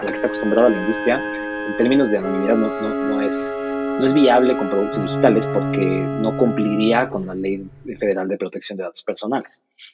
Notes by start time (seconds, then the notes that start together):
0.00 G#3 D#4 C5 G#5
2.20 C#4 G#4 E5
4.93 C#3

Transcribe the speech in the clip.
la que está acostumbrada la industria en términos de anonimidad no, no, no, es, no es viable con productos digitales porque no cumpliría con la ley federal de protección de datos personales.